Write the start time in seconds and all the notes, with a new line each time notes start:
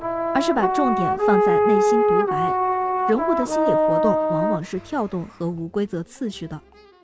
0.00 E4
0.61 F#4
1.18 G#4
2.27 F#4
3.17 E4
3.46 D#4